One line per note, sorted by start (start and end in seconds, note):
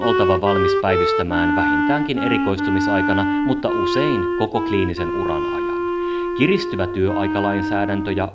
0.00 0.41 F#4
0.42 0.84 G4
0.85 1.27 A4
1.27 2.11 D4
2.11 2.53 C#4
2.54 3.64 D4
3.64 4.48 F4
4.51 4.93 E4
4.94 7.02 F4
7.02 8.28 D#4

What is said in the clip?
oltava valmis päivystämään vähintäänkin erikoistumisaikana, mutta usein koko kliinisen uran ajan. Kiristyvä työaikalainsäädäntö ja